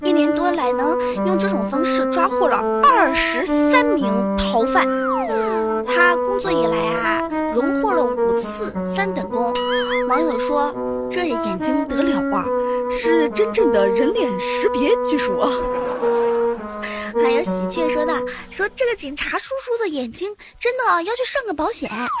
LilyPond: \new Staff \with { instrumentName = "bassoon" } { \time 4/4 \tempo 4 = 105 d'4 b4 g4 c'4 | b8 a8 e'4 d'4 g4 | c'4~ c'16 a4 b4 e8.~ | e16 e'8 dis'8 cis'8 b8 ais8 gis8 fis8.~ |
fis16 b2~ b8 b,4 e'16~ | e'16 dis'8 cis'4 b4 ais8 gis8 ais16~ | ais8. b2.~ b16 | ais4 gis4 ais8 fis8 b4 | }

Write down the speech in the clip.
一年多来呢，用这种方式抓获了二十三名逃犯。他工作以来啊，荣获了五次三等功。网友说：“这眼睛得了啊，是真正的人脸识别技术啊。”还有喜鹊说的，说这个警察叔叔的眼睛真的要去上个保险，